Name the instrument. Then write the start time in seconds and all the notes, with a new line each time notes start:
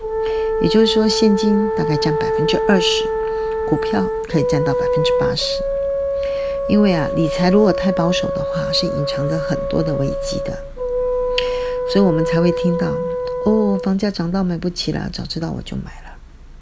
horn
0.00 A4
4.30 B4
5.38 C#5
10.76 B4